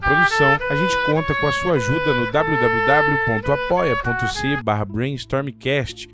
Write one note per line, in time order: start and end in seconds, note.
0.02 0.30 G4
0.30 0.58 A4
0.59 1.15 B4
1.15 1.73 C#5
1.74 2.32 B4
2.33 3.43 A4
3.43 3.72 B4
3.76 4.03 C#5
4.03 4.32 F#4
4.35 4.62 G#4